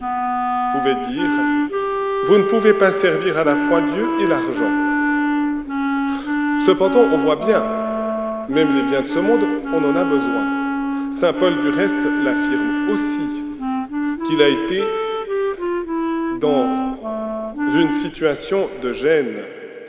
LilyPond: \new Staff \with { instrumentName = "clarinet" } { \time 4/4 \tempo 4 = 106 b2 d'4 g'4~ | g'2 d'4 e'4 | d'2 cis'4 d'4 | cis'4 a2 cis'4 |
d'4 cis'2. | d'1 | c'8 d'8 e'4 a'4 g'8 f'8 | e'4 c'4 a4 d'4 | }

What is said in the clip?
pouvait dire, vous ne pouvez pas servir à la fois Dieu et l'argent. Cependant, on voit bien, même les biens de ce monde, on en a besoin. Saint Paul, du reste, l'affirme aussi, qu'il a été dans une situation de gêne.